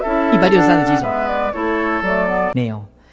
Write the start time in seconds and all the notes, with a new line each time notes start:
0.00 C#4 E4 A4 E5
0.52 D4 F#5
0.82 C#4
1.00 G#3 B3 B4 E5
1.28 D5
1.52 A3 E4 A4 C#5
2.01 F#3 A3 D5
2.27 B3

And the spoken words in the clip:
一百六十三的举手。没有，